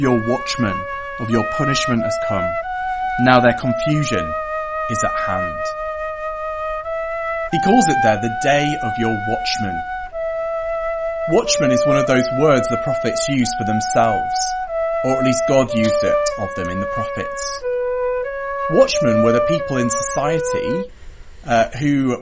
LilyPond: \new Staff \with { instrumentName = "flute" } { \time 4/4 \tempo 4 = 92 cis''2 dis''4 e''4 | fis''4. e''8 dis''2~ | dis''2~ dis''8 e''4 g''8~ | g''8 fis''2. e''8~ |
e''4. d''4 e''4.~ | e''8 fis''2 e''4. | d''4 cis''2 b'4 | cis''4 d''4 cis''4 b'4 | }